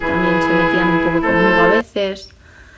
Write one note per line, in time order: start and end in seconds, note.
0.00 1.21 E3
0.00 1.81 E4
0.00 1.21 G#4
0.00 1.22 B4
1.21 1.81 A3
1.21 1.81 A4
1.21 1.81 C5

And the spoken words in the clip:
también se metían un poco conmigo a veces.